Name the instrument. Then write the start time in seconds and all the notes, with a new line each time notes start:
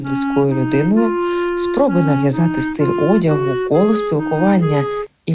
clarinet
0.00 C#4
0.47 D#4
0.93 F4
1.84 C#4
2.29 D#4
2.76 F4
3.26 F#4
3.70 G#4
4.15 D#4
4.59 G#4